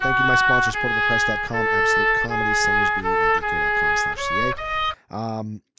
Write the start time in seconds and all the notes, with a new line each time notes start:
0.00 F#4
0.73 G#4
1.52 A4
2.29 G#4
3.03 A4
3.41 G#4
4.16 C#5
4.57 D#5